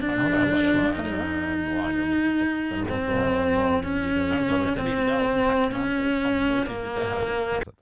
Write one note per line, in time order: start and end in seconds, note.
0.00 0.93 D4
0.93 2.84 D#4
2.89 3.83 C4
3.83 4.77 C#4
4.77 5.71 C4
5.71 6.66 C#4
6.66 7.61 A#3